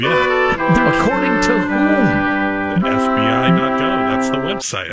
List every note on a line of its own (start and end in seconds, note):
0.00 0.56 B3
0.00 0.54 F#4
0.00 0.28 B4
0.00 0.57 D5
0.28 0.56 A4
0.54 1.11 E3
0.54 1.10 E4
0.54 1.09 G4
0.54 1.68 C5
1.09 1.67 F#3
1.09 2.80 D4
1.09 1.65 A4
1.67 2.23 G3
1.67 2.80 G4
1.67 2.81 B4
2.24 2.80 G2
2.80 4.62 C4
2.80 4.06 C4
2.80 4.62 E4
2.80 4.62 G4
4.06 4.62 C3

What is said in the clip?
Yeah. According to whom? The FBI.gov. That's the website.